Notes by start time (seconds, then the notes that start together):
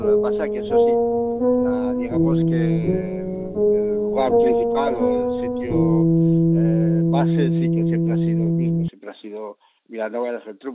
0.00 G#3
0.69 A#3
1.39 B3
2.11 E3
2.85 F#3
3.54 G#3
4.29 A#3
4.97 B3
5.70 E3